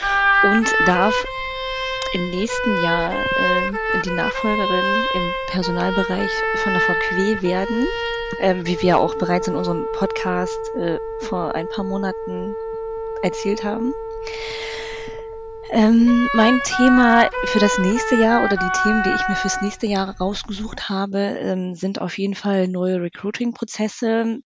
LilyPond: \new Staff \with { instrumentName = "oboe" } { \time 4/4 \tempo 4 = 97 g'4 a'8 b'8 c''2 | b'4 c''4 a'8 b'8 c''4~ | c''4 ais'4 a'2 | ais'2 a'2~ |
a'1~ | a'1~ | a'2 cis''4 fis'4 | b'4 a'8 g'8 fis'2 | }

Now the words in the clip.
und darf im nächsten Jahr äh, die Nachfolgerin im Personalbereich von der VQ werden. ähm, wie wir auch bereits in unserem Podcast äh, vor ein paar Monaten erzählt haben. Ähm, mein Thema für das nächste Jahr oder die Themen, die ich mir fürs nächste Jahr rausgesucht habe, ähm, sind auf jeden Fall neue Recruiting-Prozesse.